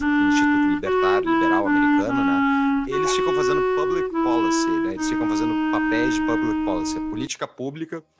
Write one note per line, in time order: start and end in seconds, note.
0.00 0.81 D4
0.82 1.22 F#4
1.22 1.62 E4
1.62 2.03 D4
2.04 2.87 C#4
2.89 4.10 F#4
4.10 4.92 E4
4.94 7.27 D#4